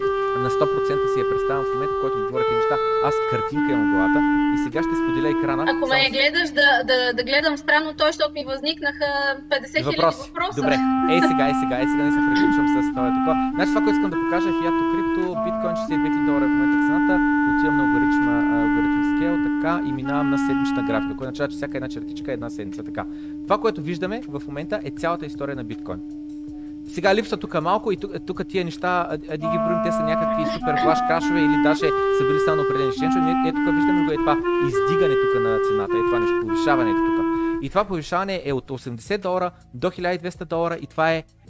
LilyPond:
\new Staff \with { instrumentName = "clarinet" } { \time 4/4 \tempo 4 = 51 g'2 a'4 d'4 | e'4 d'2.~ | d'4 c'4 d'4 c'8 d'8 | e'4 a8 d'2~ d'8~ |
d'4 cis'4 d'2~ | d'1~ | d'4 a4 b8 d'8 g'4 | c'8 d'8 e'16 f'16 g'4 f'8 e'4 | }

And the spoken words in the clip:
на 100% си я представям в момента, в който ги говоря тези неща. Аз картинка имам в главата и сега ще споделя екрана. Ако ме само... гледаш да, да, да гледам странно, той, защото ми възникнаха 50 хиляди въпроса. Добре, ей сега, ей сега, ей сега не се приключвам с това. Такова. Значи това, което искам да покажа е Fiat Crypto, биткоин 62 000 долара е в момента цената, отивам на алгоритма, алгоритъм скел, така и минавам на седмична графика, което означава, че всяка една чертичка е една седмица. Така. Това, което виждаме в момента е цялата история на биткоин. Сега липса тук малко и тук, тук тия неща, а, а, ги броим, те са някакви супер флаш крашове или даже са били само определени ченчове. Е, тук виждаме го е това издигане тук на цената, е това нещо, повишаване тук. И това повишаване е от 80 долара до 1200 долара и това е